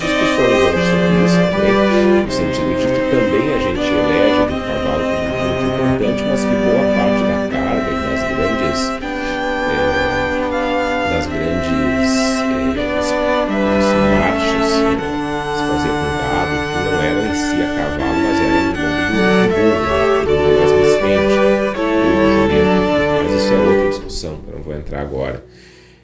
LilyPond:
<<
  \new Staff \with { instrumentName = "violin" } { \time 4/4 \tempo 4 = 80 dis''4 d''2 c''4~ | c''4 d''4 dis''2 | d''2 e''2 | g''2 f''4 e''4~ |
e''4 d''4 e''2 | fis''1 | a''4 fis''4 e''4 d''4~ | d''4 cis''4 d''4 b'4 | }
  \new Staff \with { instrumentName = "violin" } { \time 4/4 d''8 c''4. b'4 g'4~ | g'1~ | g'1~ | g'1~ |
g'2 b'4 a'4~ | a'1~ | a'4. d''8 cis''4 a'4 | b'4 a'2~ a'8 g'8 | }
  \new Staff \with { instrumentName = "viola" } { \time 4/4 dis'8 g'8 gis'4 g'8 f'8 dis'4~ | dis'4 d'4 c'2 | b2 c'2 | d'2.~ d'8 c'8~ |
c'4 d'2 cis'4 | d'1 | e'4 d'8 a'4 g'8 fis'4 | g'4 e'4 d'2 | }
  \new Staff \with { instrumentName = "cello" } { \time 4/4 c'4 f4 g4 c4 | c'4 b4 c'4 c4 | g2 c'2 | b2. c'4~ |
c'4 b4 g4 a4 | d2. d'4 | cis'4 d'8 fis8 a4 d4 | g4 a8 g8 fis8 d8 g4 | }
>>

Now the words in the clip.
discussões hoje sobre isso também, no sentido de que também a gente elege ali o cavalo como muito importante, mas que boa parte da carga e das grandes é, das grandes é, assim, marchas é, que se fazia com gado, enfim, não era em si a cavalo, mas era no lombo do, de burro, né? Porque o burro é mais resistente, burro, jumento, enfim. Mas isso é outra discussão, que eu não vou entrar agora.